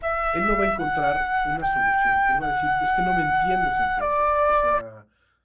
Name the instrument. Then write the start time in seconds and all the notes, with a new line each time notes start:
flute
0.02 E5
0.78 F#5
1.61 G5
2.40 F#5
4.00 D5